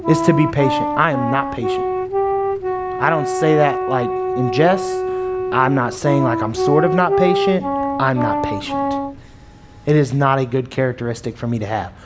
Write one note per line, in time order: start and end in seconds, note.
0.00 0.52 E4
0.53 1.05 D4
1.06 1.58 C#4
1.58 2.08 F#4
2.08 2.58 G4
2.58 5.97 F#4
6.00 6.52 E4
6.52 7.04 F#4
7.05 7.57 G4
7.57 8.09 C#4
8.12 8.64 D4
8.64 9.16 C#4